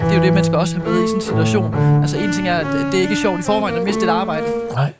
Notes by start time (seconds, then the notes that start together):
0.00 E3
0.85 A3
1.30 A2
1.74 D3
2.16 D4
2.62 C#4
3.02 D4
3.44 C4
3.65 A#3
3.90 A3
4.31 A#3